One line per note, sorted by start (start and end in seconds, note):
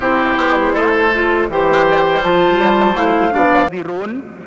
0.00 0.36 C4
0.00 1.12 E4
0.00 0.73 G4
0.00 1.50 C5
0.36 0.73 B3
0.73 1.48 A3
0.73 1.47 A4
1.13 1.50 F4
1.48 2.22 E3
1.48 2.22 G4
1.48 3.34 C5
1.48 2.22 G5
2.22 2.58 F3
2.22 2.94 F4
2.22 2.96 A5
2.58 2.95 G3
2.94 3.32 A3
2.94 3.30 E4
2.94 3.69 F5
3.30 3.69 B3
3.30 3.67 D4
3.30 3.69 D5